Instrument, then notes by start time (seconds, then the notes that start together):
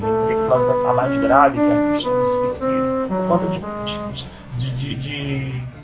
bassoon
0.00 A3
0.52 B3
1.00 C#4
1.55 D4
2.02 B3
2.59 C4
3.08 F#3
3.61 G#3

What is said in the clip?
entre a mais grave, que é a questão do suicídio, por conta de, de, de,